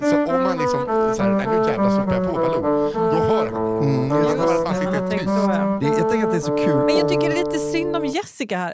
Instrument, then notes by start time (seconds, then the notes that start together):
bassoon
0.00 D4
0.28 C4
0.56 B3
0.87 A3
1.18 G3
1.44 A3
1.76 G3
2.05 F#3
2.33 E3
2.61 D3
2.93 A3
3.50 A2
4.08 D3
4.36 E3
4.68 F#3
5.24 G3
5.81 A3
6.41 D3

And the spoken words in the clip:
Så om han liksom, så här, nu jävla sopar jag på Baloo, då hör han det. Man Just hör att man sitter tyst. så, ja. Det, jag tänker att det är så kul Men jag om... tycker det är lite synd om Jessica här.